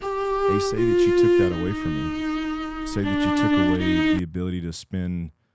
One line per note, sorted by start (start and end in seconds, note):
0.01 0.76 G4
0.76 1.51 F4
1.51 3.02 D#4
3.03 3.79 D4
3.79 4.17 D#4